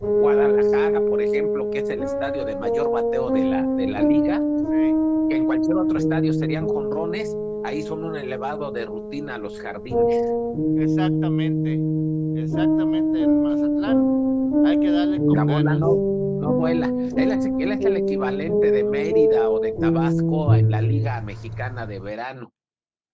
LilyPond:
\new Staff \with { instrumentName = "tuba" } { \time 4/4 \tempo 4 = 91 gis2. cis'4 | ais4 c'4 d'4 dis'4~ | dis'4 dis4 gis2~ | gis2. ais4 |
dis2. dis'4 | d'4 c'4 d'4 d4 | g4 b4 c'4 g4 | gis4 a4 e4 a,4 | }